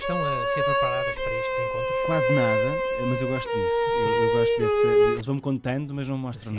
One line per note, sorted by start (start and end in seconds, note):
0.00 1.15 C#5
1.16 3.45 C5
3.45 4.60 A#4
4.60 5.18 G#4